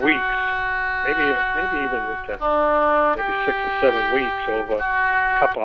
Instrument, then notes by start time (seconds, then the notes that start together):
oboe
0.00 F#4
2.40 D4
3.17 G4
4.78 F#4